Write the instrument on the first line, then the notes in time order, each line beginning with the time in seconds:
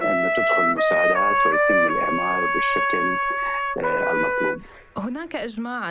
trumpet
0.00 E5
0.77 D#5
1.15 C#5
1.52 D5
1.88 C#5
3.83 B4